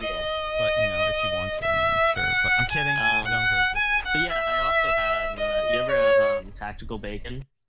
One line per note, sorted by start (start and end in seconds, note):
0.00 1.61 D#5
1.61 2.15 E5
2.15 2.69 F#5
2.69 3.23 G#5
3.25 3.75 F#5
3.75 4.01 G#5
4.04 4.29 F#5
4.29 5.36 E5
5.37 5.88 D#5
5.88 6.42 C#5